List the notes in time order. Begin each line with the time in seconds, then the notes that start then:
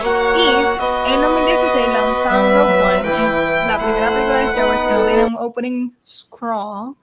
0.00 A#3 F#4 C#5 F#5
0.78 B3 B4 D#5
2.29 G3 B3 E5
2.66 F#3
3.02 E3 E4 G5
3.78 A3 C5 F#5
4.52 B3 D#4 B4
4.93 A4